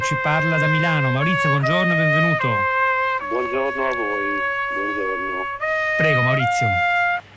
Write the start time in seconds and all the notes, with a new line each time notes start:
0.00 C5
1.19 C#5
1.62 D#5
2.39 C5
3.20 C#5
5.60 D#5
6.38 F5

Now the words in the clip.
ci parla da Milano. Maurizio, buongiorno e benvenuto. Buongiorno a voi, buongiorno. Prego Maurizio.